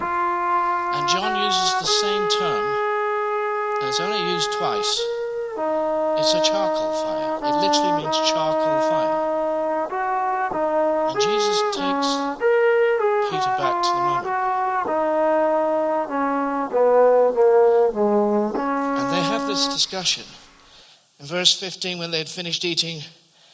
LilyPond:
\new Staff \with { instrumentName = "trombone" } { \time 4/4 \tempo 4 = 97 f'2 fis'4 gis'4~ | gis'1 | ais'4 dis'2. | d'4 dis'2. |
fis'4 dis'4 gis'4 cis'4 | ais'4 gis'8 fis'8 f'4 fis'4 | dis'2 cis'4 b4 | ais4 gis4 cis'2 | }